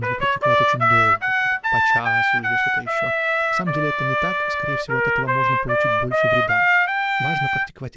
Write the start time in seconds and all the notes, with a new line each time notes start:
0.02 B4
0.19 C#5
0.41 D5
0.79 E5
1.21 F#5
1.63 A5
2.03 G5
2.42 F#5
2.86 E5
3.66 D5
4.88 A#4
5.26 C5
5.68 D5
6.11 D#5
6.48 F5
6.87 G5